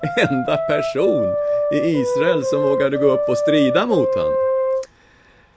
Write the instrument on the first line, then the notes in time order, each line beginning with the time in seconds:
horn
0.00 F5
0.47 E5
0.97 D5
1.93 B4
2.41 C5
2.92 D5
3.88 C5